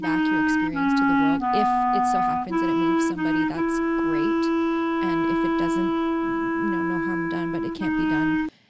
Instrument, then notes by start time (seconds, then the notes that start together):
clarinet
0.00 D#4
0.72 C#4
1.39 B3
2.49 E4
3.14 D#4
3.55 E4
7.78 D#4